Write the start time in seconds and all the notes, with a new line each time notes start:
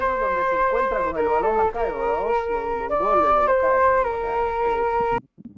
0.00 C5
1.15 A#4
1.42 A4
1.76 A#4
2.89 D5
3.47 C5
4.04 A#4